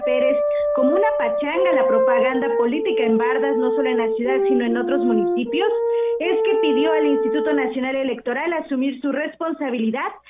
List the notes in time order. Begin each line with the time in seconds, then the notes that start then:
0.00 D5
1.54 C5
2.32 A#4
2.71 A4
4.23 G4
4.66 F4
5.45 A#4
6.22 A4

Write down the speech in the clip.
Pérez, como una pachanga la propaganda política en Bardas, no solo en la ciudad, sino en otros municipios, es que pidió al Instituto Nacional Electoral asumir su responsabilidad